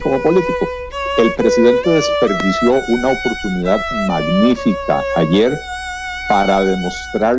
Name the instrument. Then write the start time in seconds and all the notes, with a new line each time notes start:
violin
0.00 B4
0.91 C#5
1.38 B4
1.83 D5
2.27 E5
2.71 F#5
3.65 E5
4.09 D5
4.55 C#5
5.44 F#5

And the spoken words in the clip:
como político, el presidente desperdició una oportunidad magnífica ayer para demostrar